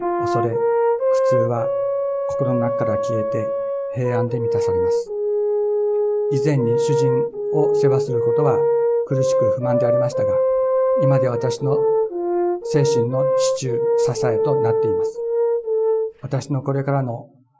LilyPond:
\new Staff \with { instrumentName = "horn" } { \time 4/4 \tempo 4 = 119 f'4 ais'4 c''4 cis''4~ | cis''1 | b'8 ais'4. gis'2~ | gis'4 ais'4. gis'4. |
ais'2 c''4 d''4 | c''2~ c''8 ais'8 a'4 | f'4 ais'4 c''4 ais'4 | a'2 ais'4 a'4 | }